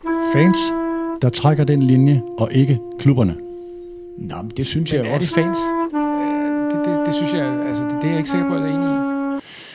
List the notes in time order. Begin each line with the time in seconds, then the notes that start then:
0.03 E4
1.17 F4
5.28 E4
5.90 D4
8.25 C#4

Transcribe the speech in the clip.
fans, der trækker den linje, og ikke klubberne. Nå, det synes Men jeg er også. det fans? Det, det, det synes jeg, altså det, det er jeg ikke sikker på, at jeg er enig i.